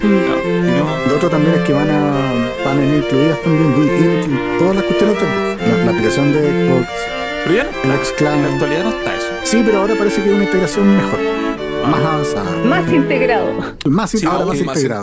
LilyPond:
<<
  \new Staff \with { instrumentName = "violin" } { \time 4/4 \tempo 4 = 140 c''4. d''8 e''4 d''4~ | d''4 dis''4 f''8 dis''8 d''4 | c''2 ais'4 d''4 | e''4 f''8. g''4~ g''16 f''4~ |
f''2 g''4 a''4~ | a''4 g''2 a''8 g''8 | fis''4 e''2 d''4~ | d''4 cis''4 b'8 a'4. | }
  \new Staff \with { instrumentName = "violin" } { \time 4/4 g'4 a'8 b'8 c''2 | b'4 c''2 ais'4~ | ais'4 a'4 f'4 ais'4~ | ais'4 a'8. ais'16 c''8. ais'16 a'4 |
d''2 c''2 | d''2 c''8 ais'8 a'4~ | a'4 b'4 a'8 e'8 fis'4~ | fis'4 e'2. | }
  \new Staff \with { instrumentName = "viola" } { \time 4/4 e'4 f'4 g'4 a'4 | g'2 f'2 | g'4 f'8 dis'8 d'4 f'4 | g'4 c'8 f'4 e'8 f'4 |
ais'2 g'4 f'4~ | f'2 e'2 | d'2 cis'4 a4~ | a2 gis4 cis'4 | }
  \new Staff \with { instrumentName = "cello" } { \time 4/4 c'4 f4 c4 f4 | g4 c'8 ais8 a4 ais4 | dis4 f4 ais,4 ais8 a8 | g4 f4 c4 f4 |
ais8 c'8 d'4 e'4 f'8 e'8 | d'8 c'8 ais4 c'4 cis'4 | d'4 g4 a4 d4~ | d4 e2 a,4 | }
>>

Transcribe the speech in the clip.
Mm. no, si no, Lo otro también es que van a van a ir incluidas también built-in todas las cuestiones de Xbox. La, la aplicación de Xbox. pero ya no está. El xCloud. En la actualidad no está eso. Sí, pero ahora parece que es una integración mejor, Ah. más avanzada. Más Sí. integrado. Más, Sí, ahora más, más integrado.